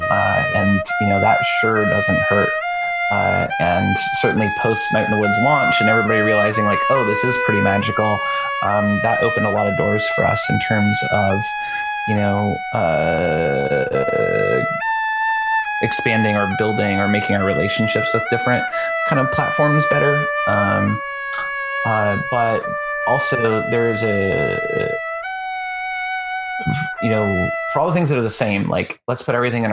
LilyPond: \new Staff \with { instrumentName = "trumpet" } { \time 4/4 \tempo 4 = 69 dis''4 f''4 dis''4 f''4 | g''4 gis''4 f''4 dis''8 cis''8 | b'4 cis''4 dis''4 e''4 | fis''4 gis''4 fis''2 |
e''4 a''4 gis''4 fis''4 | e''4 fis''8 e''8 d''2 | cis''2 d''4 e''4~ | e''4 fis''2 e''4 | }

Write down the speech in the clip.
Mm-hmm. Uh, and you know that sure doesn't hurt. Uh, and certainly post Night in the Woods launch and everybody realizing like, oh, this is pretty magical. Um, that opened a lot of doors for us in terms of, you know, uh, expanding or building or making our relationships with different kind of platforms better. Um, uh, but also there is a you know for all the things that are the same like let's put everything in